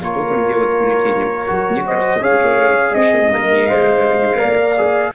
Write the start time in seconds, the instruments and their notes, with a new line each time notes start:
0.00 tuba A#3, trombone F4, horn A#4, trumpet C#5
1.46 tuba F#3, trombone F#4
1.85 horn C5, trumpet D#5
2.20 tuba C#4, trombone G#4, horn C#5, trumpet F5
2.90 tuba C4, horn D#5, trumpet D#5
3.31 tuba A#3, trombone A#4
3.66 tuba G#3, trombone C5, trumpet F5
4.37 tuba A#3, trombone A#4, horn D5
4.77 trombone G#4